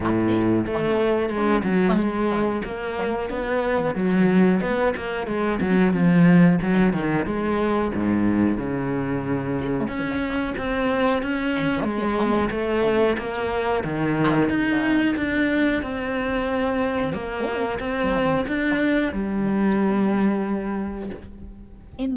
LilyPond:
\new Staff \with { instrumentName = "cello" } { \time 4/4 \tempo 4 = 91 a,4 a4 gis8 fis8 gis4 | ais4 b4 fis4 b8 ais8 | gis8 fis8 f4 fis8 dis8 gis4 | gis,4 cis2 cis'4 |
c'4 cis'4 gis4 a4 | ais4 dis4 dis'4 d'4 | c'2 ais4 c'4 | d'4 g2. | }